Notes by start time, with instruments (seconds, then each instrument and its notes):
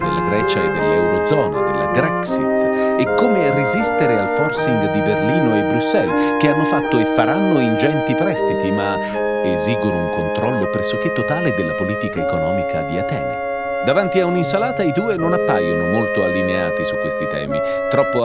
0.00 tuba F3, trombone F4, horn G#4, trumpet C5
0.39 tuba G3
0.77 tuba G#3, trombone D#4
1.53 tuba G3, trombone F4, trumpet D5
1.89 tuba F3
2.27 tuba C4, trombone D#4, horn G4, trumpet D#5
3.03 tuba G#3, horn C5, trumpet F5
3.77 tuba A#3, trombone D4, horn A#4
4.55 tuba D#3, trombone D#4, trumpet G5
5.31 tuba D#4
6.06 tuba D4, trombone F4, trumpet G#5
6.82 trombone D#4, tuba D#4, trumpet G5
8.33 tuba G3, trumpet A#5
9.11 tuba G#3, horn C5, trumpet G#5
10.62 trombone G#4, trumpet D#5
12.14 tuba C#4, horn C#5, trumpet F5
14.41 tuba C#3
15.17 tuba G#3, horn C5, trumpet D#5
17.46 tuba C#4, horn C#5, trumpet E5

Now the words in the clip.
della Grecia e dell'Eurozona, della Grexit e come resistere al forcing di Berlino e Bruxelles, che hanno fatto e faranno ingenti prestiti, ma esigono un controllo pressoché totale della politica economica di Atene. Davanti a un'insalata i due non appaiono molto allineati su questi temi, troppo